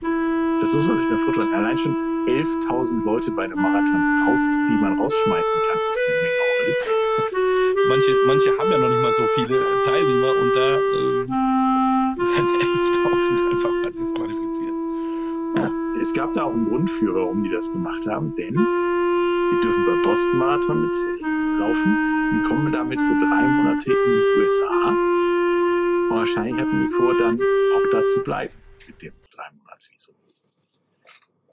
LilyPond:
\new Staff \with { instrumentName = "clarinet" } { \time 4/4 \tempo 4 = 68 e'1 | d'4.~ d'16 a'4 b'4 a'16~ | a'16 fis'8 g'4 a'4 g'4~ g'16~ | g'8. c'4 f'2 e'16~ |
e'1~ | e'4 f'2. | dis'2 d'4 g'4 | f'2 dis'8 f'8 g'4 | }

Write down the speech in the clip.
Das muss man sich mal vorstellen. Allein schon 11.000 Leute bei einem Marathon raus, die man rausschmeißen kann, ist eine Menge Holz. Manche, manche haben ja noch nicht mal so viele Teilnehmer und da ähm, werden 11.000 einfach mal disqualifiziert. Oh. Ja, es gab da auch einen Grund für, warum die das gemacht haben, denn sie dürfen bei Boston Marathon mitlaufen und kommen damit für drei Monate in die USA. Und wahrscheinlich hatten die vor, dann auch da zu bleiben mit dem drei Monatsvisum.